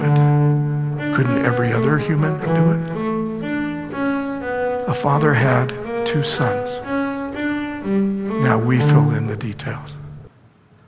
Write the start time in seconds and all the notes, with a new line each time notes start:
0.00 D3
0.98 D4
1.24 C#4
1.47 B3
1.75 A3
1.96 G#3
2.18 F#3
2.45 E3
2.94 A3
3.41 D4
3.92 C#4
4.41 B3
5.13 A3
5.39 G#3
5.84 A#3
6.34 B3
6.83 C#4
7.34 D4
7.82 G3
8.29 A3
8.78 D3